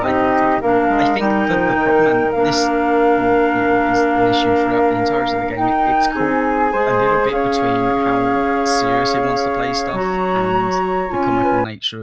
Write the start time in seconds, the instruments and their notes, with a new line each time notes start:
0.00 bassoon C4, clarinet D#4, flute G4 D#5
0.60 bassoon A#3, clarinet D4, flute A#4 F5
0.88 bassoon G#3
1.17 bassoon G3, clarinet D#4, flute G5
1.49 bassoon F3
1.74 bassoon D#3
2.31 bassoon A#3, clarinet D4, flute F5
5.56 clarinet D#4, bassoon D#4, flute G5
6.09 bassoon C4, flute G#4 G#5
6.72 bassoon G#3, clarinet G#4, flute C5
7.29 bassoon C#4, flute C#5 F5
9.92 bassoon F#3, clarinet F#4, flute A#5
11.08 bassoon C#4, clarinet F4, flute G#5
11.41 flute B4